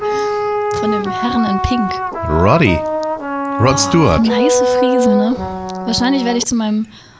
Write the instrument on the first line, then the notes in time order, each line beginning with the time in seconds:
trombone
0.00 G#4
1.05 F#4
2.13 E4
2.65 D#4
3.19 C#4
4.27 B3
5.35 F#3